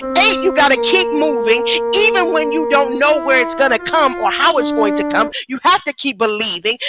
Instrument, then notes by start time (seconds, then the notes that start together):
bassoon
0.00 C4
0.74 A#3
3.03 E4
3.78 F4
4.55 D4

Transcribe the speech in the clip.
Eight, you got to keep moving. Even when you don't know where it's going to come or how it's going to come, you have to keep believing.